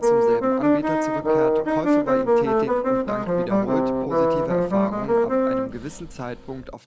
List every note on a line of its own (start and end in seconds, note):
0.00 0.40 A#3
0.40 0.60 C4
0.60 0.81 D4
0.82 1.23 D#4
1.23 1.64 D#3
1.65 1.83 D#4
1.83 2.04 D4
2.06 2.25 C4
2.25 2.44 A#3
2.44 2.64 A3
2.66 2.83 B3
2.83 3.03 C4
3.06 3.25 G#3
3.25 3.46 F3
3.49 3.65 G3
3.65 4.06 C3
4.09 4.48 E3
4.48 4.68 F3
4.69 4.90 G3
4.90 5.07 G#3
5.07 5.27 A#3
5.27 5.68 C4